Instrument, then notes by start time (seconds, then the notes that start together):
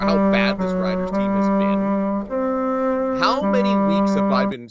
bassoon
0.00 G3
0.57 F#3
1.10 G3
2.28 C4
3.40 G3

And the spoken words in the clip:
how bad this Riders team has been, how many weeks have I been